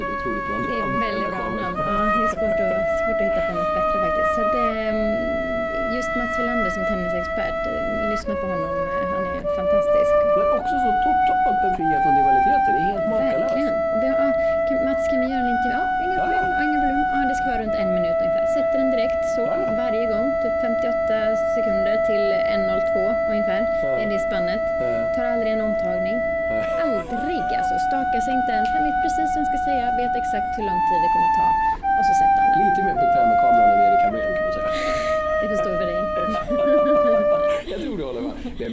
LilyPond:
\new Staff \with { instrumentName = "flute" } { \time 4/4 \tempo 4 = 51 cis''4. dis''8 e''4 dis''4 | e''2. cis''4 | d''4 fis''4 g''4 e''4~ | e''4 fis''2 e''4~ |
e''1~ | e''2. fis''4~ | fis''2 a''4 g''4 | f''4 dis''2 d''4 | }